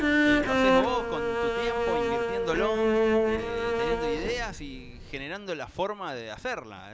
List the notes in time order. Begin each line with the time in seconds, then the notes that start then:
0.00 D4
0.46 C4
0.84 A#3
2.56 A3
3.39 A#3